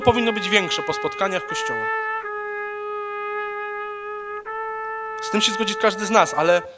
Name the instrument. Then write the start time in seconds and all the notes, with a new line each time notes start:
trumpet
0.00 G#4
1.48 A4
2.23 G#4
4.45 A4